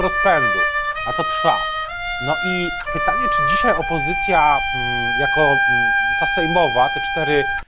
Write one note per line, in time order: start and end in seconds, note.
0.00 0.94 D5
0.94 1.88 D#5
1.88 2.83 F5
2.85 3.81 D5
3.81 7.61 G5